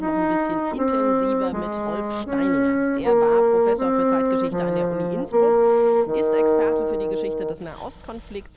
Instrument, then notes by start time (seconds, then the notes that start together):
bassoon
0.00 D#4
0.77 C4
1.51 G#3
2.25 C#4
3.04 A#3
3.77 C4
4.51 F3
5.31 A#3
6.06 D#3